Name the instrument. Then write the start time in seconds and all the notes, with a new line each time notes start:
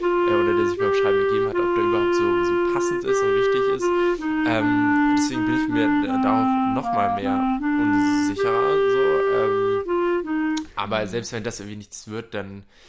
clarinet
0.00 F4
0.76 G4
1.52 F4
3.04 G4
3.78 F4
4.18 D#4
4.57 D4
5.30 D#4
5.68 D4
6.05 C4
6.81 A#3
7.22 C4
7.59 D4
8.36 G4
9.85 F4
10.23 D#4